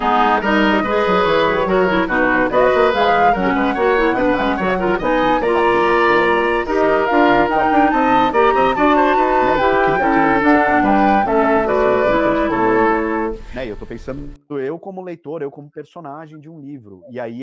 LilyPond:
<<
  \new Staff \with { instrumentName = "flute" } { \time 4/4 \tempo 4 = 144 gis'4 dis''2 cis''4~ | cis''4 b'4 dis''4 f''4 | fis''1 | gis''4 ais''2. |
dis''4 f''4 g''4 a''4 | ais''4 a''2 g''4~ | g''4 fis''4 g''4 e''4 | d''2 cis''2 | }
  \new Staff \with { instrumentName = "oboe" } { \time 4/4 dis'4 ais'4 b'2 | ais'4 fis'4 b'2 | ais'8 b'8 cis''4 b'4 cis''8 ais'8 | dis''4 d''2. |
ais'2. dis''4 | d''8 dis''8 d''8 c''8 b'2 | a'2 b'4 a'4 | b'2 a'2 | }
  \new Staff \with { instrumentName = "clarinet" } { \time 4/4 b4 dis'4 gis'2 | fis'8 e'8 dis'4 fis'4 gis'4 | cis'4 fis'8 e'8 d'8 cis'8 fis'8 f'8 | dis'4 f'2. |
g'4 f'4 dis'2 | g'4 fis'2 g'4 | e'4 d'2 cis'4 | fis'4 e'2. | }
  \new Staff \with { instrumentName = "bassoon" } { \time 4/4 gis4 g4 gis8 fis8 e4 | fis4 b,4 b8 ais8 gis4 | fis8 gis8 ais4 b8 gis8 fis4 | b4 ais2. |
dis'4 d'4 dis'8 d'8 c'4 | ais8 c'8 d'4 dis'4 e'4 | cis'4 d'4 g4 a4~ | a4 gis4 a2 | }
>>